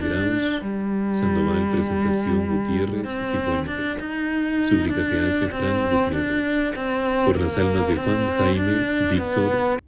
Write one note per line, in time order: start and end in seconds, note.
0.00 0.61 D4
0.61 3.04 G3
3.04 3.65 C4
3.66 3.97 D4
3.99 4.89 D#4
4.89 5.50 D4
5.51 6.12 C4
6.12 6.73 D4
6.75 7.34 C4
7.34 7.96 A#3
7.96 8.56 C4
8.56 9.17 D4
9.17 9.78 B3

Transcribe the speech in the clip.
Graus, Sandoval Presentación Gutiérrez Cifuentes, súplica que hace Fran Gutiérrez. Por las almas de Juan Jaime, Víctor,